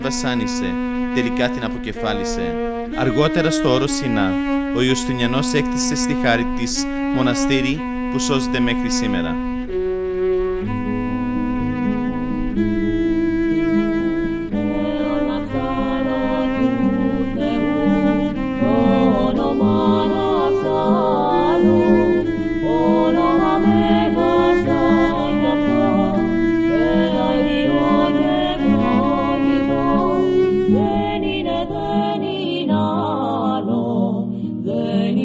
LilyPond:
\new Staff \with { instrumentName = "viola" } { \time 4/4 \tempo 4 = 62 b2 ais4 dis'4 | cis'4 b2 cis'4 | b2 fis4 b4~ | b4 e'2 d'4 |
c'2 d'4 c'4 | g'2 f'4 e'4~ | e'4 f'8 e'8 d'4 e'4 | d'4. cis'16 b16 cis'4 fis'4 | }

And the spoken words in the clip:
βασάνισε, τελικά την αποκεφάλισε. Αργότερα στο όρο Σινά, ο Ιουστινιανός έκτισε στη χάρη της μοναστήρι που σώζεται μέχρι σήμερα. Θέλω να ψάλω του δεν